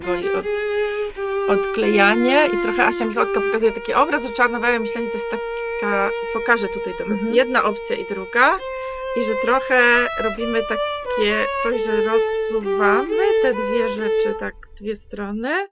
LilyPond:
\new Staff \with { instrumentName = "violin" } { \time 4/4 \tempo 4 = 133 f'8 g'8 gis'4. g'4. | f'2. g'4 | ais'1~ | ais'1~ |
ais'2. c''4~ | c''2 e''4 d''4~ | d''8 b'8 cis''4 a'2 | g'4 a'4 b'4 a'4 | }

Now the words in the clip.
go i od, odklejanie. I trochę Asia Michałowska pokazuje taki obraz, że czarno-białe myślenie to jest taka, pokażę tutaj to Mhm. jedna opcja i druga i że trochę robimy takie coś, że rozsuwamy te dwie rzeczy tak w dwie strony